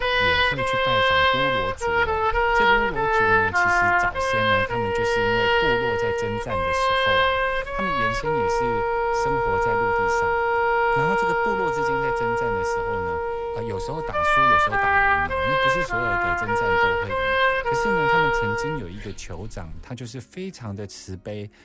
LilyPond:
\new Staff \with { instrumentName = "oboe" } { \time 4/4 \tempo 4 = 102 b'4 c''2 ais'8 a'8 | ais'4 a'4 f'4 c''4 | ais'2. c''4~ | c''4 cis''4 ais'2~ |
ais'1~ | ais'1 | d''4 g'4 c''4 f'4 | ais'4 c''4 ais'2 | }